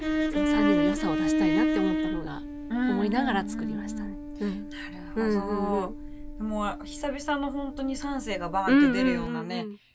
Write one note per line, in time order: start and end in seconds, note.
0.00 0.32 D#4
0.33 0.96 D4
0.96 2.24 D#4
2.24 9.26 D4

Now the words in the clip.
その3人の良さを出したいなって思ったのが、思いながら作りましたね。うん。なるほど。もう、久々の本当に賛成がバーンって出るようなね、んんん。